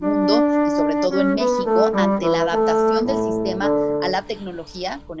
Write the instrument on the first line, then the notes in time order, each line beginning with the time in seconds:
bassoon
0.00 D4
1.09 C#4
1.37 B3
1.64 A3
1.92 G3
2.19 E3
2.51 A3
3.03 A2
3.58 D3